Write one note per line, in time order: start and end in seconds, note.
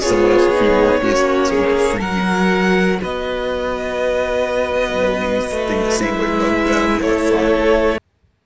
0.00 1.01 B3
0.00 0.54 F4
0.00 1.00 G#4
0.00 2.00 C#5
0.54 1.01 D#4
1.01 2.00 A#3
1.01 1.99 C#4
1.01 1.50 F#4
1.50 1.99 G#4
1.99 3.00 F#3
1.99 5.99 F#4
1.99 2.99 A#4
1.99 3.00 F#5
3.01 5.51 B3
3.01 7.01 B4
3.01 6.01 D#5
5.51 6.01 A3
5.99 7.01 G#3
5.99 7.98 E4
5.99 7.01 E5
7.01 7.98 A3
7.01 7.98 A4
7.01 7.98 C#5